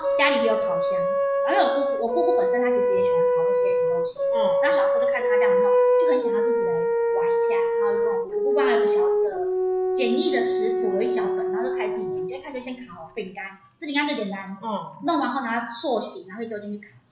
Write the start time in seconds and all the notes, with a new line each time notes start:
0.00 C#5
2.08 B4
4.15 C#5
5.19 B4
6.21 A#4
8.29 G#4
9.32 F#4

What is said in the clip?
家里也有烤箱，然后我姑姑，我姑姑本身她其实也喜欢烤那些小东西，嗯，然后小时候就看她这样弄，就很想要自己来玩一下，然后就跟我姑姑，姑姑还有个小的简易的食谱，有一小本，然后就开自己研究，就开始先烤饼干，这饼干最简单，嗯，弄完后拿它塑形，然后就丢进去烤，